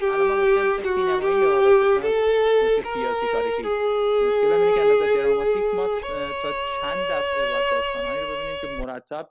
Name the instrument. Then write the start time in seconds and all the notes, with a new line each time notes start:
violin
0.00 G4
0.84 F#4
1.21 G4
2.01 A4
2.84 A#4
3.62 G#4
6.02 C#5